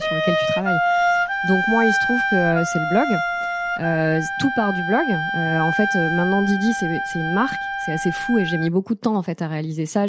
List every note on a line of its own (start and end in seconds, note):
0.00 0.61 D#5
0.64 1.27 F5
1.27 2.53 G5
2.53 3.80 F5
3.81 8.69 G5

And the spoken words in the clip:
sur lequel tu travailles. Donc moi, il se trouve que c'est le blog. Euh, tout part du blog. Euh, en fait, maintenant Didi, c'est une marque. C'est assez fou et j'ai mis beaucoup de temps en fait à réaliser ça.